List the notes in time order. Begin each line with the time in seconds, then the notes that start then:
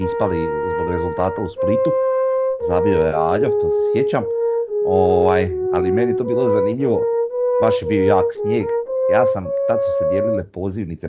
0.00 A#4
1.56 C5
2.59 A#4
3.12 G#4
4.19 A#4
4.67 G#4
5.46 F#4
6.23 B4
6.78 A#4
7.29 B4
7.82 A#4
8.35 G#4
8.59 A#4
8.86 C5
9.42 C#5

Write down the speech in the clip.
ispali zbog rezultata u Splitu. Zabio je Aljo, to se sjećam. Ovaj, ali meni to bilo zanimljivo baš je bio jak snijeg. Ja sam, tad su se dijelile pozivnice,